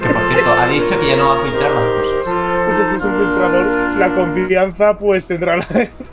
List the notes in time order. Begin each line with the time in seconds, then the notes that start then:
0.00 F3 F4 A4 C5
0.74 A#3 A#4 C#5
1.50 D#3 G4 C5
2.24 F3 F4 A4
2.65 D#4
2.99 A#2 D4 F4 A#4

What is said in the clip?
Que por cierto, ha dicho que ya no va a filtrar más cosas. Pues ese es un filtrador. La confianza pues tendrá la de,